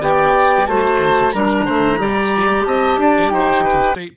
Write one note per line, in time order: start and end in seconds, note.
0.00 0.66 B3
0.00 0.66 G4
0.00 0.68 D5
0.00 0.66 G5
0.66 1.33 A3
0.66 1.32 F#4
0.66 1.34 C5
0.66 1.32 A5
1.32 1.66 G3
1.32 1.98 D4
1.32 1.65 A#4
1.32 2.63 A#5
1.65 1.98 A3
1.65 1.98 C5
1.98 2.64 G3
1.98 3.95 G4
1.98 2.67 D5
2.64 2.97 C4
2.64 3.00 D#5
2.64 3.29 A5
2.97 3.30 D4
2.97 3.33 D5
3.29 3.95 D#4
3.29 3.63 C5
3.29 3.95 G5
3.63 3.95 B4